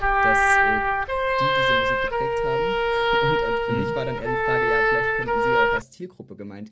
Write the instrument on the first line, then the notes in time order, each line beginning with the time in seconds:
oboe
0.00 G4
1.08 C5
2.11 A#4
4.24 A4
5.26 A#4